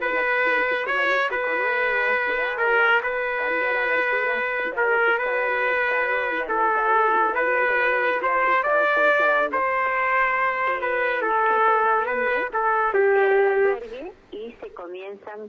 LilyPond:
\new Staff \with { instrumentName = "trumpet" } { \time 4/4 \tempo 4 = 139 b'2 cis''4 b'4~ | b'2 ais'4 b'4~ | b'2. ais'4 | b'2. a'4~ |
a'4 b'2 c''4 | d''2 c''2~ | c''4 b'4 a'2 | b'4 a'4 g'2 | }